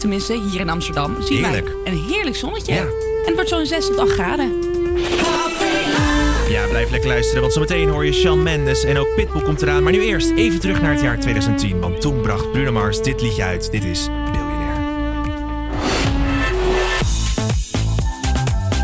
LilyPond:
\new Staff \with { instrumentName = "viola" } { \time 4/4 \tempo 4 = 113 g'1~ | g'4 a'2 g'4 | f'2~ f'8 e'8 d'4 | ais'4 a'4. g'8 fis'4 |
a'4. g'8 fis'4 e'4 | d'4 cis'4 a2~ | a2 d'2~ | d'2 cis'4 fis'4 | }